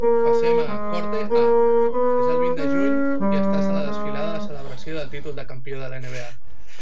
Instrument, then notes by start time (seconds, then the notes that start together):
bassoon
0.00 A#3
0.67 G#3
1.28 A#3
1.91 B3
2.56 C#4
3.19 G3
3.84 G#3